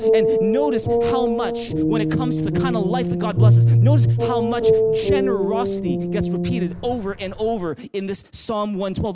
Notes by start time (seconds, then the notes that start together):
0.00 A3
0.85 A#3
1.69 D#3
2.51 F3
3.35 A#2
4.18 A#3
4.61 A3
5.03 G3
5.84 F3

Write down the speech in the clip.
And notice how much, when it comes to the kind of life that God blesses, notice how much generosity gets repeated over and over in this Psalm 112.